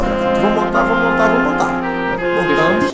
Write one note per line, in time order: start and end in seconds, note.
0.00 2.90 F3
0.00 0.72 G#3
0.00 0.72 C4
0.00 0.72 F4
0.72 2.18 C4
0.72 1.81 F4
0.72 1.82 G#4
1.82 2.17 G4
1.82 2.19 A#4
2.17 2.90 F4
2.17 2.90 G#4
2.17 2.90 C5